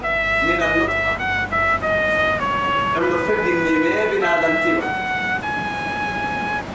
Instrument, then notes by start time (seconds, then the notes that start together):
trumpet
0.02 E5
0.60 D#5
0.87 E5
1.18 F#5
1.50 E5
1.81 D#5
2.39 C#5
3.01 B4
4.21 E5
4.81 F#5
5.42 G#5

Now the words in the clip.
من النطفة النطفة النمية بنادم تبا